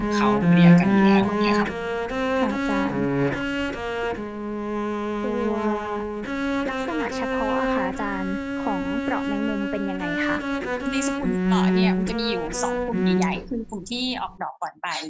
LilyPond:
\new Staff \with { instrumentName = "cello" } { \time 4/4 \tempo 4 = 144 gis4 f4 g4 gis4 | ais4 c'4 cis'4 cis4 | cis'4 ais4 gis2~ | gis2. cis'4 |
c'8 ais8 c'2 cis'4~ | cis'1 | d'4 cis'8 b8 cis'4 fis4~ | fis4 ais4 b4 fis4 | }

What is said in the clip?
เขาเรียกกันอยู่แล้วแบบเนี้ยครับค่ะอาจารย์ตัวลักษณะเฉพาะอะค่ะอาจารย์ของเปราะแมงมุมเป็นยังไงคะในสกุลเปราะเนี่ยมันจะมีอยู่สองกลุ่มใหญ่ๆ คือกลุ่มที่ออกดอกก่อนใบ